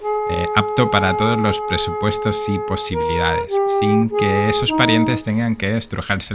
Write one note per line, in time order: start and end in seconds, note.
0.00 2.91 G#4
2.91 3.46 A#4
3.46 4.04 G4
4.09 4.65 G#4
4.65 5.24 D#4